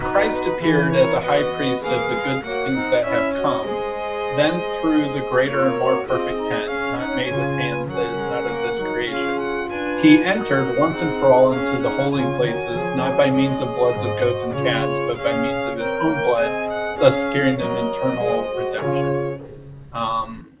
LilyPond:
<<
  \new Staff \with { instrumentName = "violin" } { \time 4/4 \tempo 4 = 99 b'4. cis''8 dis''4 f''4 | fis''4 e''8 dis''2~ dis''8~ | dis''4 cis''4 dis''4 f''8 fis''8 | gis''4 fis''2 f''8 fis''8 |
gis''4 fis''2 f''8 fis''8 | gis''2 dis''2 | cis''4 f''4 g''4 gis''8 fis''8 | f''4 dis''2 cis''4 | }
  \new Staff \with { instrumentName = "horn" } { \time 4/4 fis'4 gis'8 ais'8 b'2 | cis''8 dis''8 cis''4 c''2~ | c''4 ais'4 gis'4. cis''8~ | cis''8 b'8 ais'2 gis'4 |
b'4 ais'4 gis'2 | cis''2. c''4 | gis'4 cis''2 dis''4 | cis''2 c''4 gis'4 | }
  \new Staff \with { instrumentName = "saxophone" } { \time 4/4 dis'4 e'4 fis'4 gis'4 | fis'8 dis'8 e'8 fis'8 gis'2~ | gis'4 f'8 fis'8 f'8 dis'8 cis'8 dis'8 | f'4 cis'4. dis'8 f'4~ |
f'4 fis'4 dis'4 cis'8 dis'8 | f'8 fis'8 gis'2~ gis'8 fis'8 | f'4 gis'4 ais'4 gis'4~ | gis'4 ais'4 gis'8 fis'8 f'4 | }
  \new Staff \with { instrumentName = "double bass" } { \time 4/4 b4 e4 b4 ais8 gis8 | ais8 c'8 cis'4 gis2~ | gis4 ais4 c'4 cis'4 | cis4 fis8 gis8 ais8 fis8 cis'4 |
d'4 dis'4 c'4 cis'4 | cis8 dis8 f8 fis8 gis4 gis,4 | cis4 cis'4 c'8 ais8 c'4 | cis'4 fis4 gis4 cis4 | }
>>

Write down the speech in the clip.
Christ appeared as a high priest of the good things that have come, then through the greater and more perfect tent, not made with hands, that is not of this creation he entered once and for all into the holy places, not by means of bloods of goats and calves, but by means of his own blood, thus securing an eternal redemption. Um,